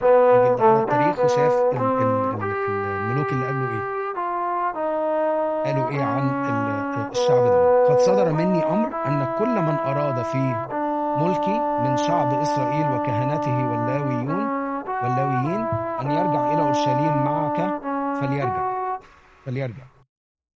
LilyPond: \new Staff \with { instrumentName = "trombone" } { \time 4/4 \tempo 4 = 101 b4 a8 d'8 b4 c'4 | g'2. f'4 | dis'2 cis'2 | b2 dis'4 e'4~ |
e'2 d'2~ | d'1 | cis'4 fis'4 e'4 d'4~ | d'2 cis'4 fis'4 | }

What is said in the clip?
الراجل ده قرأ التاريخ وشاف ال ال ال الملوك اللي قبله إيه؟ قالوا إيه عن الشعب ده. قد صدر مني أمر أن كل من أراد في ملكي من شعب إسرائيل وكهنته واللاويون واللاويين أن يرجع إلى أورشليم معك فليرجع. فليرجع.